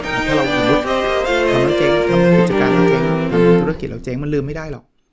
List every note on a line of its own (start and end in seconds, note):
0.00 0.41 D#4
0.00 0.44 D#4
0.00 0.24 A#4
0.00 0.85 G5
0.25 0.45 C5
0.43 0.83 B3
0.43 0.83 D4
0.43 0.86 D5
0.83 1.04 C4
0.83 1.24 G4
0.83 1.86 C5
0.83 1.24 D#5
1.06 1.27 A#3
1.24 1.68 A3
1.24 2.39 F4
1.24 1.45 F5
1.46 1.67 D#5
1.68 2.08 A#3
1.68 2.07 D5
1.86 2.27 A#4
2.07 2.49 F3
2.07 2.48 C5
2.31 2.48 A4
2.40 2.50 D#4
2.48 2.70 G3
2.48 2.91 D4
2.48 3.29 G4
2.48 3.30 A#4
2.70 2.89 F3
2.89 3.30 E3
2.89 3.73 C4
3.29 3.71 F3
3.29 3.70 F4
3.29 3.71 A4